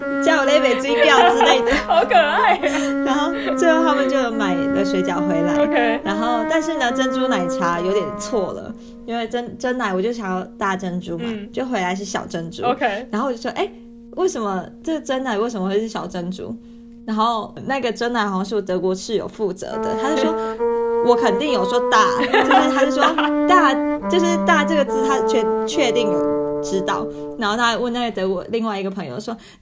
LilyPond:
\new Staff \with { instrumentName = "bassoon" } { \time 4/4 \tempo 4 = 70 cis'8 c'8 ais4 gis4 cis'4 | c'4 cis'4 d'4 dis'4 | c'4 gis4 ais2~ | ais1~ |
ais1~ | ais2. a4 | ais4 b4 c'4 d'4 | g4 a4 d2 | }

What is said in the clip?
叫我那杯追掉之类的， 好可爱。然后最后他们就有买了水饺回来。OK。然后但是呢，珍珠奶茶有点错了，因为真真奶我就想要大珍珠嘛，就回来是小珍珠。OK。然后我就说，哎，为什么这个真奶为什么会是小珍珠？然后那个真奶好像是我德国室友负责的，他就说，我肯定有说大，就是他就说大。就是“大”这个字，他确确定有知道，然后他问那个德国另外一个朋友说